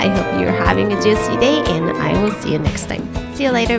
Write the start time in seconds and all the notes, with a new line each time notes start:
0.00 C4 G4 D#5 G5
0.23 A#3 D5
0.46 A3 C4 C5 F5
0.68 G3 A#4 D#5
0.88 F3 F4 A4 D5
1.13 D#5
1.34 A#3 A#4 D5
1.78 D#3 G4 C5
2.00 C3 D#4 A4
2.14 G4